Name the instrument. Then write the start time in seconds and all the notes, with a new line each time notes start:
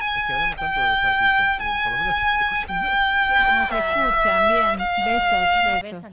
violin
0.00 G#5
0.57 G5
1.59 G#5
2.67 G5
3.71 E5
4.78 F5